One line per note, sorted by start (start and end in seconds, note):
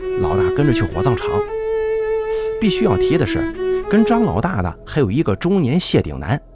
0.00 0.59 F#4
0.59 0.88 E4
0.91 1.18 F#4
1.18 1.48 G#4
1.48 2.63 A4
2.63 3.22 F#4
3.25 3.54 E4
3.55 3.83 F#4
3.83 4.41 G#4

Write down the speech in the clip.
老大跟着去火葬场。必须要提的是，跟张老大的还有一个中年谢顶男，